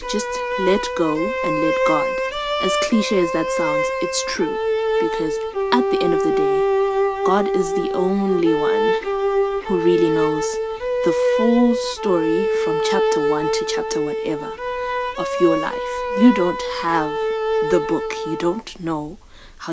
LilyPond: \new Staff \with { instrumentName = "violin" } { \time 4/4 \tempo 4 = 103 b'2 c''2 | d''4 c''2~ c''8 a'8~ | a'4. g'2~ g'8~ | g'2~ g'8 a'4 g'8~ |
g'8 a'2 b'4.~ | b'8 a'2.~ a'8~ | a'4 b'4 cis''4 b'4~ | b'4 a'2. | }